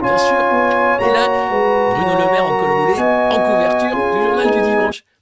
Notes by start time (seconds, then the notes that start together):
0.00 C#4 F4 C#5 G#5
0.50 B3
0.98 A#3 F#4 A#5
1.49 G#3 B4
1.97 F#3 C#5
2.47 A#4
2.97 B3 D#5 G#5
3.91 C#4 F4 G#4
4.42 B3 D#4